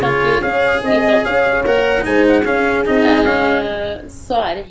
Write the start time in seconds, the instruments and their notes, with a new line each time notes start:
0.00 tuba C#3, cello F4, horn G#4, trumpet C#5
0.40 tuba C#4, cello G#4, horn C#5, trumpet F5
0.83 tuba C4, horn D#5, trumpet D#5
1.23 tuba C#4, horn C#5, trumpet F5
1.64 tuba A#3, cello A#4, trumpet F#5
2.01 tuba G#3, cello D#4, horn C5, trumpet G#5
2.28 trumpet F#5
2.44 cello C#4, tuba C#4, horn G#4, trumpet F5
2.85 tuba C4, cello D#4, trumpet D#5
3.24 tuba C#4, cello C#4, trumpet F5